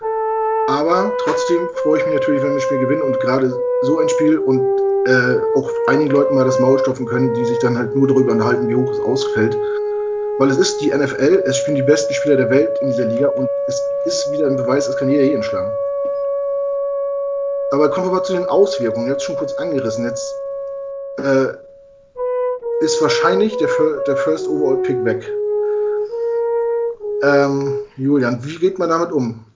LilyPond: \new Staff \with { instrumentName = "horn" } { \time 4/4 \tempo 4 = 69 a'4 b'4 c''2 | b'4 g'4 a'8 ais'8 c''4 | ais'4 gis'2.~ | gis'4 cis''2.~ |
cis''1~ | cis''1~ | cis''4. b'8 ais'4 b'8 cis''8 | fis'4 gis'4 ais'4 gis'4 | }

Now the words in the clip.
Aber trotzdem freue ich mich natürlich, wenn wir das Spiel gewinnen und gerade so ein Spiel und äh, auch einigen Leuten mal das Maul stopfen können, die sich dann halt nur darüber unterhalten, wie hoch es ausfällt. Weil es ist die NFL, es spielen die besten Spieler der Welt in dieser Liga und es ist wieder ein Beweis, es kann jeder jeden schlagen. Aber kommen wir mal zu den Auswirkungen. Jetzt schon kurz angerissen. Jetzt äh, ist wahrscheinlich der, der First Overall Pick weg. Ähm, Julian, wie geht man damit um?